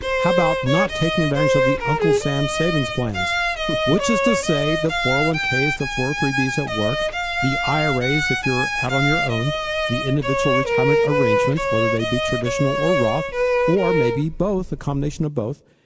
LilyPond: \new Staff \with { instrumentName = "violin" } { \time 4/4 \tempo 4 = 135 c''4. cis''8 dis''4 c''4 | ais'8 gis'8 dis''2 f''4 | dis''4 cis''4 dis''4 f''4 | g''4 gis''2 dis''4 |
f''2 fis''4 gis''4 | f''4 dis''2 cis''4 | ais'4 b'4 cis''4 dis''4 | cis''2 b'4 ais'4 | }